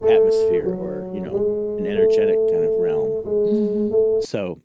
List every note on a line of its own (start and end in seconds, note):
0.01 0.63 A3
0.63 1.29 F#3
1.32 1.94 G#3
1.94 3.24 A3
3.25 3.90 G#3
3.90 4.23 A3